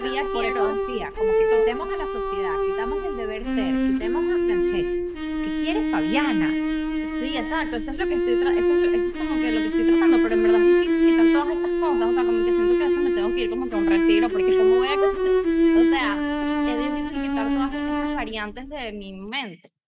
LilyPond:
\new Staff \with { instrumentName = "viola" } { \time 4/4 \tempo 4 = 105 g'2 a'4 g'4~ | g'2 c'4 f'4~ | f'4 dis'2.~ | dis'2 f'2 |
dis'4 e'4 f'4 e'4 | f'1 | e'4 fis'4 g'8 fis'8 e'4 | d'2 cis'4 d'4 | }